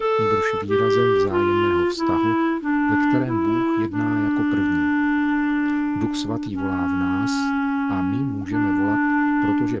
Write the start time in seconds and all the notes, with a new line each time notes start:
0.00 A4
0.68 G4
1.29 F4
1.95 E4
2.61 D4
3.25 E4
3.89 D4
6.53 C#4
8.48 D4